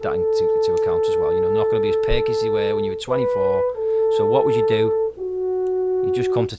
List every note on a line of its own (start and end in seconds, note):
0.00 3.07 A4
3.07 3.74 B4
3.74 5.12 A4
5.17 6.50 F#4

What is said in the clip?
that into, into account as well. You know, not going to be as perky as you were when you were 24. So what would you do? You just come to